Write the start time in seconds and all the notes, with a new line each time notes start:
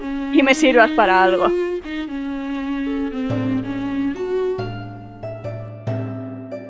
0.00 C#4
0.51 D#4
1.02 F4
1.84 D#4
2.08 C#4
3.11 C4
3.63 C#4
4.14 F#4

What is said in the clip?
Y me sirvas para algo.